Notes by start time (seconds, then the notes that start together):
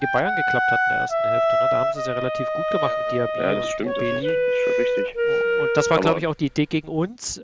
0.00 G5
0.22 F#5
1.09 E5
1.94 D#5
3.84 C#5
4.22 B4
5.14 A#4